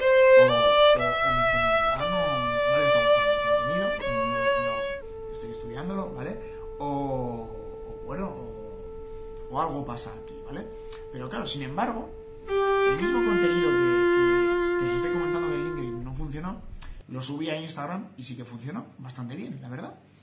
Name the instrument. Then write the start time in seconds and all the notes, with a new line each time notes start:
violin
0.00 C5
0.48 D5
0.98 E5
1.99 D5
4.00 C#5
5.00 A4
12.48 G4
13.00 F4